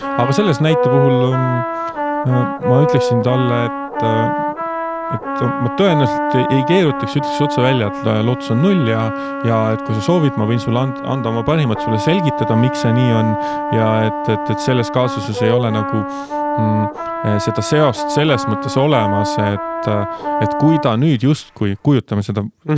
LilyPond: \new Staff \with { instrumentName = "trombone" } { \time 4/4 \tempo 4 = 92 cis'4 b4 e'4 d'8 cis'8 | b4 cis'4 d'4 e'4 | cis'4 d'4. cis'8 d'4 | cis'1~ |
cis'2 d'2~ | d'2. cis'8 b8 | cis'4 d'4 e'4. d'8 | cis'4 d'4 e'4 d'4 | }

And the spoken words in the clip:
aga selles näite puhul um, ma ütleksin talle, et uh, et ma tõenäoliselt ei, keerutaks, ütleks otse välja, et lootus on null ja, ja et kui sa soovid, ma võin sulle anda, anda oma parimat, sulle selgitada, miks see nii on ja et, et, et selles kaasuses ei ole nagu mm, seda seost selles mõttes olemas, et, et kui ta nüüd justkui, kujutame seda mm, -hmm.